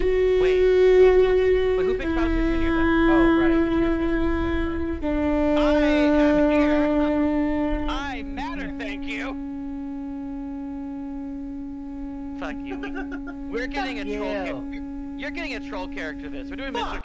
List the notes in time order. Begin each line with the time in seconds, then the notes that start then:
0.00 F#4
2.00 E4
5.00 D4
7.99 C#4